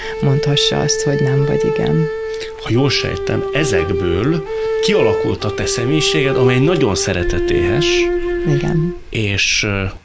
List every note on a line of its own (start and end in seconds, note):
0.00 2.69 A4
2.72 4.46 G4
4.46 5.35 A4
5.39 7.18 G4
7.18 8.97 F4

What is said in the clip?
mondhassa azt, hogy nem vagy igen. Ha jól sejtem, ezekből kialakult a te személyiséged, amely nagyon szeretetéhes. Igen. És